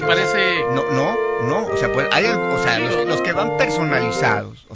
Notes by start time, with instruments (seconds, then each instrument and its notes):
0.00 tuba A3, trombone F4, horn C5, trumpet F5
0.55 tuba A#3, horn A#4, trumpet D5
1.11 tuba A3
1.65 tuba G3, trombone G4, trumpet D#5
2.20 tuba F3, trombone C4, horn A4, trumpet F5
2.76 tuba A#3, trombone A#3, horn F4, trumpet D5
3.05 trombone C4, trumpet D#5
3.32 tuba D3, trombone D4, horn A#4, trumpet F5
3.59 tuba D#3
3.86 tuba F3, trombone C4, horn A4
4.13 tuba G3, horn A#4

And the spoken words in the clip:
¿Te o sea, parece- no, no, no. O sea, pues hay algo, o sea, Sí, los, o- los que van personalizados, o